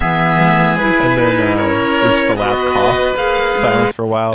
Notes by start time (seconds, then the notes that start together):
0.00 E3 B3 G#4 E5
0.77 E4 B4
1.19 D#4
1.55 C#4 A#4 C#5
2.36 B3 F#4 B4 D#5
3.15 A#3 G#4 F5
3.56 G#3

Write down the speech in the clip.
and then uh, there's just a loud cough, silence for a while.